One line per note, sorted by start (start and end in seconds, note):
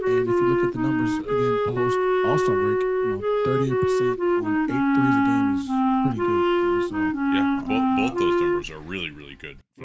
0.00 0.24 F#4
0.24 0.72 F4
0.72 1.21 D#4
1.24 1.72 G#4
1.72 3.18 F#4
3.18 3.67 G#4
3.67 4.16 F#4
4.17 4.42 F4
4.42 4.66 D#4
4.67 5.64 C#4
5.64 6.13 C4
6.16 6.89 F4
6.89 7.12 D#4
7.12 7.61 C#4
7.63 8.12 C4
8.12 8.61 F4